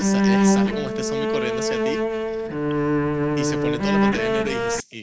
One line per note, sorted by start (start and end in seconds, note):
0.00 0.66 G3
0.70 2.50 A3
2.50 3.79 D3
3.79 4.12 G3
4.15 4.46 A3
4.46 4.79 A#3